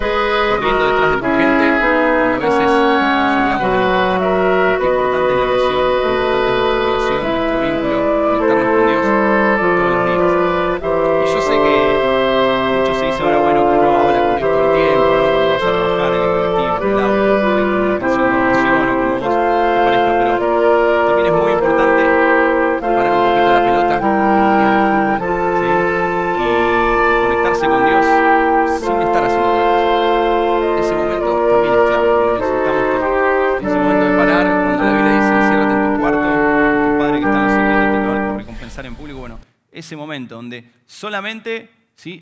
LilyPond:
<<
  \new Staff \with { instrumentName = "flute" } { \time 4/4 \tempo 4 = 50 dis''4 e''4 fis''4. e''8 | dis''2 e''8 d''8 c''4 | d''4 e''2 f''4 | e''4 d''2 c''4 |
f''4 d''4 c''4 f''4 | g''4 a''2 g''4 | f''4. dis''8 d''4 c''4 | d''4 ais'4 a'4 ais'4 | }
  \new Staff \with { instrumentName = "oboe" } { \time 4/4 b'8 ais'8 gis'4 cis''4 b'8 ais'8 | b'2. a'4~ | a'8 b'8 c''2~ c''8 b'8 | c''4.~ c''16 a'16 b'4 g'4 |
c''4 ais'8. a'16 g'4 c''4 | ais'4 a'4 d''4 g'4 | c''2 ais'4 a'8 g'8 | a'4 g'4 fis'4 g'4 | }
  \new Staff \with { instrumentName = "clarinet" } { \time 4/4 gis'8 fis'8 e'8 dis'8 cis'4 fis'4~ | fis'2 e'2 | f'4 g'2 f'4 | g'4 a'4 g'8 f'8 e'4 |
f'2 e'4 f'4 | e'4 f'2 e'4 | f'2. fis'8 g'8 | d'1 | }
  \new Staff \with { instrumentName = "bassoon" } { \time 4/4 gis4 cis'8 b8 ais8 gis8 fis4 | b4 a4 gis4 a8 g8 | f4 e8 d8 c4 d4 | e4 f4 g4 c4 |
a4 ais2 a4 | g4 f4 ais2 | a2 ais4 dis'4 | fis4 g4 d4 g4 | }
>>